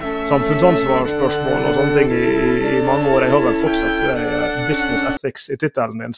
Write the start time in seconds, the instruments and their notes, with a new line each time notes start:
0.00 cello A3, viola C#4, violin A4 E5
1.04 cello D3, viola D4, violin F#5
2.08 cello C#4, viola E4, violin A5
2.61 viola D4
3.10 viola E4
3.66 violin G5
4.13 viola D4, cello D4, violin F#5
4.69 viola C#4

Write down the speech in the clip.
samfunnsansvarsspørsmål og sånne ting i, i, i, mange år. Jeg har vel fortsatt, tror jeg, business ethics i tittelen min.